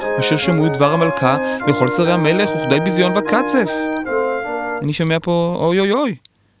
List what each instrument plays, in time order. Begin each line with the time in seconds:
0.00 tuba G#3, trombone D#4, horn C5, trumpet G#5
0.20 trumpet F#5
0.39 trombone C#4, tuba C#4, horn G#4, trumpet F5
0.58 trombone D#4, trumpet F#5
0.80 trombone F4, horn C#5, trumpet G#5
1.19 tuba C4, trombone D#4, horn C5
1.59 tuba D4, trombone F4, horn A#4, trumpet F5
2.02 tuba D#4, trombone D#4, trumpet G5
2.42 tuba D#3
2.84 tuba D#4
3.24 tuba D4, trombone F4, trumpet G#5
3.63 trombone D#4, tuba D#4, trumpet G5
4.04 tuba A3, trombone C4, horn C5, trumpet F5
4.42 tuba A#3, trombone D4, horn A#4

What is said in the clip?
אשר שמעו את דבר המלכה לכל שרי המלך וכדי ביזיון וקצף. אני שומע פה אוי אוי אוי.